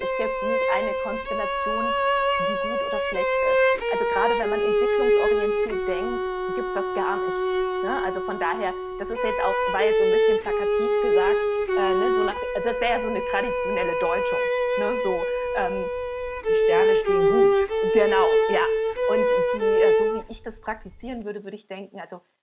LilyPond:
\new Staff \with { instrumentName = "violin" } { \time 4/4 \tempo 4 = 95 c''2 cis''2~ | cis''4 c''4 ais'4 gis'4~ | gis'4 fis'2.~ | fis'2~ fis'8 b'4 a'8~ |
a'8 gis'2 fis'4 b'8~ | b'1~ | b'2 a'4 g'4 | a'2 b'4 a'4 | }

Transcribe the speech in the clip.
Es gibt nicht eine Konstellation, die gut oder schlecht ist. Also gerade wenn man entwicklungsorientiert denkt, gibt es das gar nicht. Ne? Also von daher, das ist jetzt auch, war jetzt so ein bisschen plakativ gesagt, äh, ne? so nach, also das wäre ja so eine traditionelle Deutung. Ne? So, ähm, Die Sterne stehen gut. Genau, ja. Und die, äh, so wie ich das praktizieren würde, würde ich denken, also